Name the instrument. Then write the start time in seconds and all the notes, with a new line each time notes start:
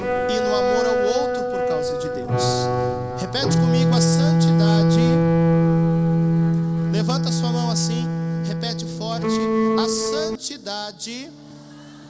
double bass
0.00 B3
2.29 B2
3.46 E3
9.22 A3